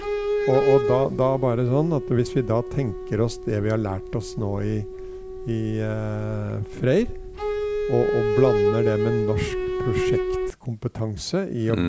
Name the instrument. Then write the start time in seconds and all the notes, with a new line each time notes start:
viola
0.00 G#4
1.05 F#4
7.37 G#4
9.46 F#4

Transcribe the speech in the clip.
Og, og da, da, bare sånn at hvis vi da tenker oss det vi har lært oss nå i, i uh, Freyr, og, og, blander det med norsk prosjektkompetanse i å mm.